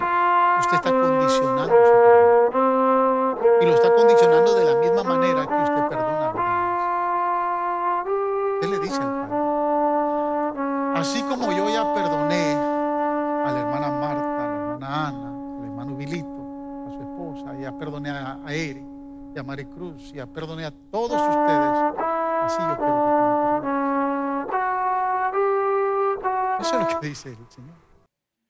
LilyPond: \new Staff \with { instrumentName = "trombone" } { \time 4/4 \tempo 4 = 71 f'4 c'4 ais4 c'4 | ais2 c'8 d'8 dis'8 f'8~ | f'4. g'4 cis'8 d'4~ | d'8 cis'4 d'2~ d'8~ |
d'4. cis'2~ cis'8~ | cis'1~ | cis'4 d'4 e'4 d'4 | cis'4 fis'4 g'4 fis'8 e'8 | }